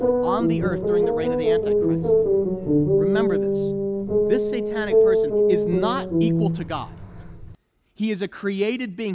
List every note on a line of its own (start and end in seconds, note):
0.00 0.40 B3
0.40 0.60 E3
0.62 0.82 F#3
0.82 1.02 G#3
1.02 1.22 A#3
1.22 1.43 B3
1.43 1.62 A3
1.62 1.81 G#3
1.81 2.01 E3
2.04 2.24 A3
2.24 2.44 G3
2.44 2.65 F#3
2.65 2.84 D3
2.84 4.07 G3
4.09 4.89 G#3
4.89 5.29 A3
5.29 5.70 G#3
5.71 6.10 F#3
6.10 6.51 E3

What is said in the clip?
on the earth during the reign of the Antichrist. Remember this. This satanic person is not equal to God. He is a created being.